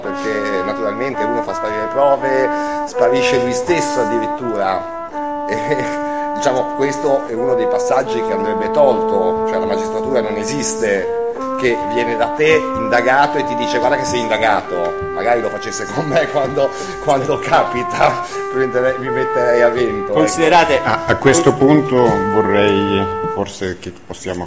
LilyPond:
\new Staff \with { instrumentName = "trombone" } { \time 4/4 \tempo 4 = 82 cis'4. d'8 e'4 d'4 | b4 d'4 e'4 d'4~ | d'2 b4 a4~ | a2. ais8 c'8 |
d'4 c'4 d'2 | g'1 | f'4 g'4 a'4 g'8 fis'8 | e'4 fis'8 g'8 a'2 | }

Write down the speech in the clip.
perché naturalmente uno fa sparire prove, sparisce lui stesso addirittura. E, Diciamo, questo è uno dei passaggi che andrebbe tolto, cioè la magistratura non esiste che viene da te indagato e ti dice guarda che sei indagato, magari lo facesse con me quando, quando capita, mi metterei a vento. Ecco. Considerate... Ecco. A, a, questo punto vorrei forse che possiamo